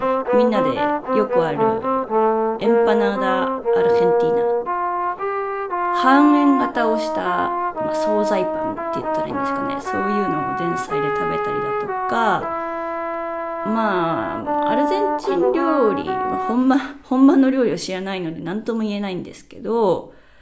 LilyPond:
\new Staff \with { instrumentName = "trombone" } { \time 4/4 \tempo 4 = 116 c'8 b8 c'8 d'8 c'8 b8 a8 c'8 | a4 ais4 c'4 ais4~ | ais4 f'4 g'4 f'4~ | f'4 dis'4 f'4 dis'4~ |
dis'4 e'8 dis'8 cis'4 fis'4~ | fis'4 gis'2 fis'4 | e'1 | d'4. cis'16 b16 cis'4 fis'4 | }